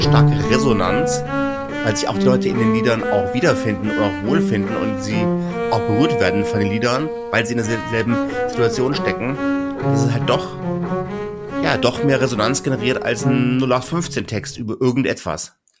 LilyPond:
\new Staff \with { instrumentName = "double bass" } { \time 4/4 \tempo 4 = 141 d4 a4 b4 cis'4 | d'4 g4 a4 b4 | c'4 d'4 g4 c'4 | f4 ais2.~ |
ais2 dis'4 cis'8 b8 | ais8 gis8 fis4 cis'4 cis4 | fis4 f8 fis8 gis4 cis'8 c'8 | ais8 gis8 fis4 gis4 cis4 | }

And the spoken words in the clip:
starke Resonanz, weil sich auch die Leute in den Liedern auch wiederfinden und auch wohlfinden und sie auch berührt werden von den Liedern, weil sie in derselben Situation stecken, dass es halt doch, ja, doch mehr Resonanz generiert als ein 0815-Text über irgendetwas.